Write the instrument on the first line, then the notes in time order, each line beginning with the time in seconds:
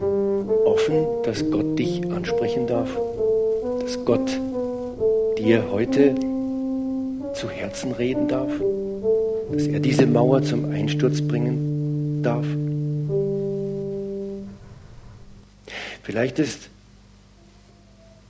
tuba
0.00 G3
0.47 A3
0.89 A#3
1.36 D#3
1.80 F3
2.27 A#3
2.72 C4
2.94 A#3
3.17 A3
3.62 B3
4.09 C4
4.52 B3
4.98 A3
5.42 B3
5.86 C4
7.20 C#4
8.13 D4
8.58 G3
9.02 A3
9.49 D3
13.07 G3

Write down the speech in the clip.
offen, dass Gott dich ansprechen darf? Dass Gott dir heute zu Herzen reden darf? Dass er diese Mauer zum Einsturz bringen darf? Vielleicht ist